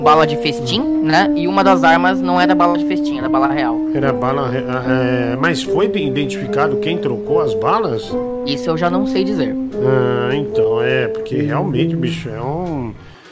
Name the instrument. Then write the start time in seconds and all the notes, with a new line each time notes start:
tuba
0.00 A#3
0.78 D#4
1.20 D4
1.60 C4
2.39 D4
3.20 D#4
4.02 B3
4.84 C4
5.65 G3
6.46 G#3
7.26 A3
8.09 B3
8.90 C4
9.72 G#3
10.51 A3
11.30 D3
11.74 E3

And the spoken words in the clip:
bala de festim, né? E uma das armas não era bala de festim, era bala real. Era bala. re- ah, é, mas foi de- identificado quem trocou as balas? Isso eu já não sei dizer. Ah, então, é, porque realmente, bicho, é um.